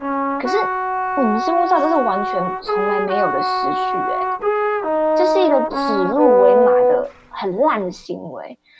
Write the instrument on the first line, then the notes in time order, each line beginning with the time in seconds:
trombone
0.00 C#4
0.44 F#4
2.67 G#4
3.08 F#4
4.42 G#4
4.83 D#4
5.73 C#4
6.16 B3